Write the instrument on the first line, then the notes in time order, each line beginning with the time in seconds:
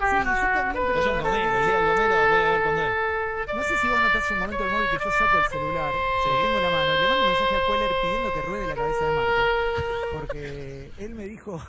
oboe
0.00 G4
0.24 F#4
0.74 B4
1.23 A4
3.47 D5
4.51 C#5
4.99 D5
5.50 C5
8.76 A#4